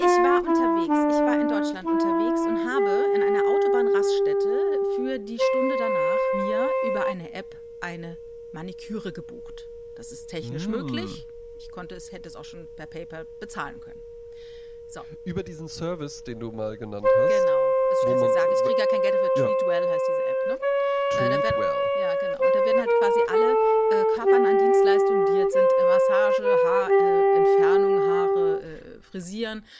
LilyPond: \new Staff \with { instrumentName = "saxophone" } { \time 4/4 \tempo 4 = 67 f'8 e'8 d'4 e'4 g'4~ | g'2 c''2 | ais'1~ | ais'1~ |
ais'2. c''4~ | c''2. cis''4~ | cis''4 c''8 ais'8 a'4 g'4~ | g'8 c''4 b'8 g'2 | }